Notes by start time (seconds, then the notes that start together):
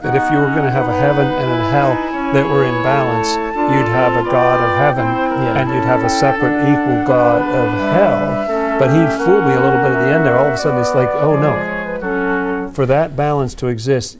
0.00 B3 D#4 F#4 F#5
0.35 C#4
0.70 B3 D#4 B4
1.41 E4 G#5
1.79 D#4
2.12 C#4 C#5
2.48 B3
2.83 A3 A5
3.53 D4 F4 A4
3.91 C4
4.22 B3 D5 G5
4.93 C4 E4 C5
5.29 A#4
5.65 C#4 A4 A5
6.02 G5
6.36 D4 F#5
7.05 B3 B4
7.77 G3 E5
8.46 A3 C#4 A4
8.84 G4
9.17 A#3 F#4 F#5
9.91 E5
10.58 B3 D5
11.28 F3 G#3 G#4
11.66 C#5
11.84 B4
12.00 F#3 C#4 F#4 A4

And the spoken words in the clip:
that if you were going to have a heaven and a hell that were in balance, you'd have a God of heaven Yeah. and you'd have a separate, equal God of hell. But he fooled me a little bit at the end there. All of a sudden, it's like, oh no. For that balance to exist,